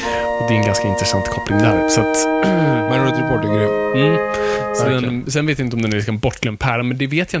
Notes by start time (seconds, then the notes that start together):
0.00 A#3 F4 D5 A#5
1.48 D#4 A#4 G5
2.99 D#3
3.45 G#3 C5 D#5
3.99 G#4